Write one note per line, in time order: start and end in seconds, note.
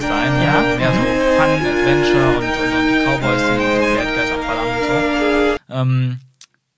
0.00 0.79 A#3
0.00 0.80 D4
0.00 0.78 A#4
0.00 0.80 G5
0.78 1.59 C4
0.78 1.60 D#4
0.78 1.58 C5
0.78 2.40 G#5
1.60 2.41 D4
1.60 2.40 F4
1.60 3.22 A#4
2.40 3.21 D#4
2.40 4.80 D#4
2.40 3.20 G5
3.21 4.00 G#3
3.21 4.02 C5
3.21 3.59 F5
3.59 3.79 G5
3.81 3.97 G#5
3.97 5.57 A#3
3.97 4.37 G5
4.03 5.19 A#4
4.41 5.57 F5
4.80 5.57 D4
5.19 5.57 G#4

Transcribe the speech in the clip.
sein. Ne? Ja, Und mehr mhm. so Fun, Adventure und, und, und Cowboys, die die Bad Guys abballern und so. Ähm,